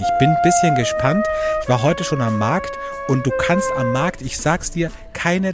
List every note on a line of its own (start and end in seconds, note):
0.00 0.80 F5
0.80 1.63 D#5
1.65 3.29 C#5
3.29 4.12 C5